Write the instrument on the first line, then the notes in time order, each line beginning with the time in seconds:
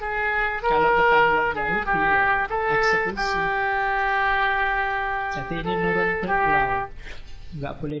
oboe
0.00 G#4
0.62 A#4
1.55 G#4
1.86 G4
2.49 A4
3.16 G4
5.64 A4
6.26 G4